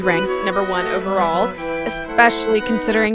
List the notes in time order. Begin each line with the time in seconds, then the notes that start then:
0.00 B3 D#4 F#4 B4
0.25 E4 C#5
0.50 F#4 B4 D#5
0.78 A3
1.01 G3 B3 E5
1.31 F#3
1.55 E3 E4 G5
2.04 A3 C5 F#5
2.57 B3 D#4 B4
2.84 A4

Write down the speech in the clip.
ranked number one overall, especially considering